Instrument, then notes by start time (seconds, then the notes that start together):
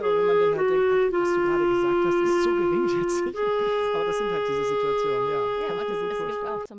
clarinet
0.00 G#4
0.55 F#4
1.11 F4
3.33 G#4